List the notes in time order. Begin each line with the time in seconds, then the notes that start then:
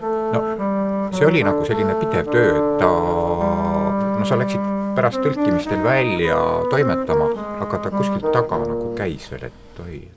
0.00 A3
0.57 G3
1.11 F#3
1.39 D3
1.69 A3
2.24 D3
3.38 G3
5.10 C4
5.35 D4
5.64 D#4
6.21 B3
6.78 C4
7.07 A#3
7.34 G#3
7.90 G3
8.21 D#3
8.47 A#2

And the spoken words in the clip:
no see oli nagu selline pidev töö, et ta, no sa läksid pärast tõlkimistel välja toimetama, aga ta kuskilt taga nagu käis veel, et oi,